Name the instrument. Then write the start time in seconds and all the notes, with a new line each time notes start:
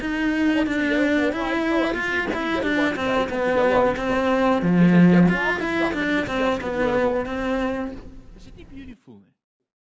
cello
0.00 D#4
0.66 D4
1.32 E4
1.94 F4
2.33 E4
2.62 D4
2.95 C4
3.29 B3
3.96 C4
4.62 F3
5.28 F4
5.60 E4
5.93 D4
6.26 C4
6.61 B3
7.25 C4